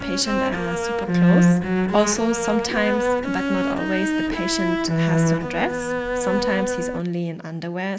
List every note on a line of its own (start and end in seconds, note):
0.00 0.25 C#4
0.25 0.52 C4
0.55 1.07 A#3
1.07 1.61 F3
1.63 1.89 F#3
1.89 2.15 G#3
2.15 2.70 A#3
2.72 3.23 B3
3.23 3.77 C#4
3.77 4.31 D#4
4.33 4.87 E4
4.88 5.41 E3
5.41 7.00 B3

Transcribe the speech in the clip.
patient are super close. Also, sometimes, but not always, the patient has to undress Sometimes he's only in underwear.